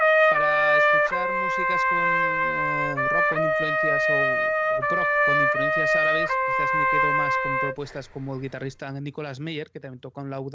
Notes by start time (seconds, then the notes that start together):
0.00 D#5
0.34 D5
1.11 C5
2.96 D5
3.34 D#5
4.81 D5
5.53 D#5
6.28 C5